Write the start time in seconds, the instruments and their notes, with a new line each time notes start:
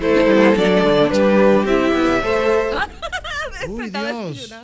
0.00 cello A3, viola E4, violin A4 C5
0.27 cello G3
0.55 cello F#3, viola D4, violin D5
0.83 cello D3
1.10 cello G3, violin G4 B4
1.64 cello C4, viola E4, violin E5
1.93 cello B3
2.22 cello A3, viola A4, violin C5